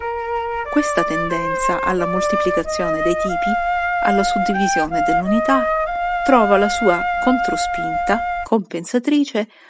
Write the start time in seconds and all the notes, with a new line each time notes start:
0.00 A#4
0.65 D5
1.29 C5
1.97 D5
2.64 D#5
3.28 F5
4.53 G5
4.90 F5
5.24 D#5
5.85 F5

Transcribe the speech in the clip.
Questa tendenza alla moltiplicazione dei tipi, alla suddivisione dell'unità, trova la sua controspinta compensatrice